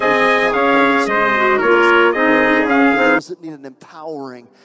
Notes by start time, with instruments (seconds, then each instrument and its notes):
0.00 bassoon C4, clarinet G#4, trumpet D#5 G#5
0.53 bassoon C#4, trumpet C#5 F5
1.06 bassoon G#3, trumpet C5 D#5
1.36 clarinet F#4
1.57 bassoon A#3, clarinet F4, trumpet A#4 C#5
2.12 bassoon C4, clarinet D#4, trumpet G#4 D#5
2.64 bassoon C#4, clarinet C#4, trumpet F5
2.95 bassoon C4, clarinet D#4